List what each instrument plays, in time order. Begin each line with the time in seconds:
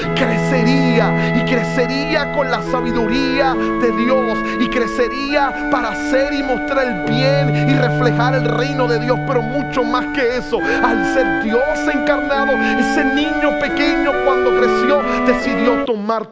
0.00 double bass E3, viola B3, saxophone G#4, trumpet E5
2.63 viola E4, trumpet B4
3.52 double bass A3, saxophone A4, trumpet C#5
5.28 double bass D4, viola D4, trumpet F#5
7.06 double bass D3
9.71 double bass D4
10.57 double bass C#4, viola E4, trumpet G5
11.44 viola D4, double bass D4, trumpet F#5
12.32 double bass A3, viola C#4, trumpet G5
13.21 viola D4, double bass D4, trumpet F#5
13.67 double bass C#4, viola E4
14.10 double bass B3, viola F#4, saxophone D5
14.56 double bass A3
14.97 double bass G#3, viola B3, trumpet E5
15.42 double bass A#3, viola C#4, saxophone C#5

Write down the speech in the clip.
crecería y crecería con la sabiduría de Dios y crecería para hacer y mostrar el bien y reflejar el reino de Dios, pero mucho más que eso, al ser Dios encarnado, ese niño pequeño cuando creció decidió tomar